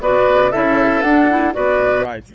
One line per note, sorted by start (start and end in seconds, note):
0.00 0.51 B3
0.00 0.51 F#4
0.00 0.51 B4
0.00 0.51 D5
0.51 1.02 C#4
0.51 1.03 E4
0.51 1.54 A4
0.51 1.01 E5
1.01 1.53 D4
1.01 1.29 D4
1.01 1.52 F#5
1.29 1.53 E4
1.53 2.05 B3
1.53 2.04 F#4
1.53 2.05 B4
1.53 2.04 D5